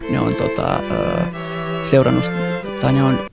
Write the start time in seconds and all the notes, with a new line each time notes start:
0.00 A3 E4 A4 C5
0.64 G3 F4 B4 D5
1.00 F3
1.32 E3 G4 C#5 E5
1.97 F3 A4 D5 F5
2.32 C5
2.60 G3 G4 B4 D5